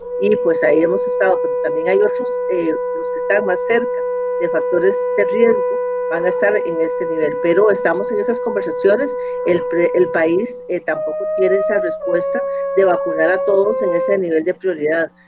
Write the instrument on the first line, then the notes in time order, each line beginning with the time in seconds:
horn
0.00 B4
10.92 D#5
12.00 C#5
13.64 C5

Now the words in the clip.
y pues ahí hemos estado, pero también hay otros, eh, los que están más cerca de factores de riesgo, van a estar en este nivel, pero estamos en esas conversaciones, el, el país eh, tampoco tiene esa respuesta de vacunar a todos en ese nivel de prioridad,